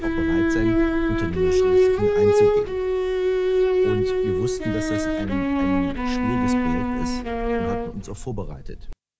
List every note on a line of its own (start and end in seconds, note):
0.00 1.32 E4
1.34 1.97 F#4
1.97 2.63 G#4
2.67 4.59 F#4
4.59 5.25 D#4
5.28 5.94 C#4
5.95 7.24 B3
7.24 7.90 A#3